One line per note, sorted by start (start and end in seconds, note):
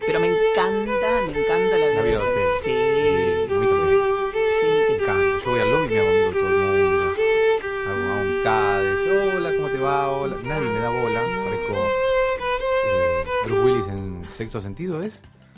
0.01 0.86 A4
0.86 1.29 B4
1.33 2.18 A4
2.18 2.61 B4
2.61 3.48 A4
3.48 4.33 G4
4.33 4.98 A4
4.98 5.42 G4
5.44 5.88 B4
5.88 6.31 A4
6.32 7.16 G4
7.16 7.60 A4
7.61 10.43 G4
10.44 11.73 A#4
11.73 12.38 C5
12.39 12.59 B4
12.59 13.24 C5
13.25 13.47 B4
13.49 13.92 G4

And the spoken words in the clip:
Pero me encanta, me encanta la vida, La vida de hotel. hotel. Sí. Sí, a mí también. Sí, Me que encanta. Yo voy al lobby y me hago amigo de todo el mundo. Hago, hago amistades. Hola, ¿cómo te va? Hola. Me Nadie me da bola. No. Parezco eh, Bruce Willis en sexto sentido, ¿es?